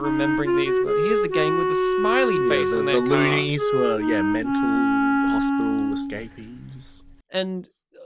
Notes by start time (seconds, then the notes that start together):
0.00 D#4
0.43 F4
0.63 F#4
0.85 G#4
1.28 F#4
3.56 G#4
3.97 D#4
4.39 C#4